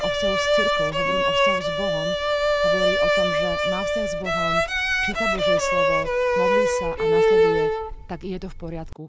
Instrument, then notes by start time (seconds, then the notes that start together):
violin
0.00 D5
0.92 C#5
1.60 D5
4.25 E5
4.67 F#5
5.14 E5
5.38 D5
5.59 C#5
6.04 B4
6.97 A4